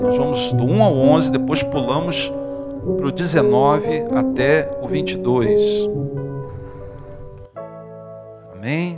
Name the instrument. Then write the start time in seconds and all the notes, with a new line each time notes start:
tuba
0.00 B3
0.51 B2
1.00 C4
1.51 C#4
2.85 F#3
3.33 G#3
3.83 A#3
4.09 C4
4.37 C#4
4.88 F#3
5.43 G#3
5.93 C#3